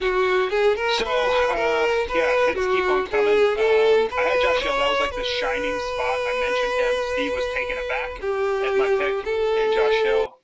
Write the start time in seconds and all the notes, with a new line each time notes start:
0.00 F#4
0.50 G#4
0.76 A#4
1.05 B4
1.55 A#4
2.08 B4
2.55 F#4
3.11 G#4
3.57 A4
4.10 B4
4.60 C#5
5.11 B4
8.21 G4
9.24 A4